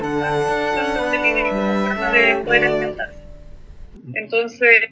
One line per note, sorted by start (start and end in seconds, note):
0.00 0.48 D3
0.00 1.94 D4
0.00 0.97 A4
0.00 1.44 F#5
0.48 0.72 D4
0.75 0.98 C#4
0.97 1.23 B3
0.97 1.94 B4
1.24 1.48 A3
1.44 2.42 E5
1.51 1.95 G3
1.94 2.43 A3
1.94 2.43 C#4
1.94 2.20 A4
2.20 2.44 G4
2.43 2.92 D3
2.43 2.96 A3
2.43 2.94 F#4
2.43 2.97 D5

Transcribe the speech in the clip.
están usando el delivery como forma de poder alimentarse. Entonces,